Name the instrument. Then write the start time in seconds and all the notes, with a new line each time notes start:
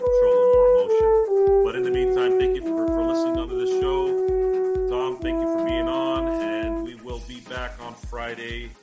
horn
0.00 B4
0.86 A4
1.27 G4
1.73 F#4
2.60 E4
3.47 F#4
5.19 E4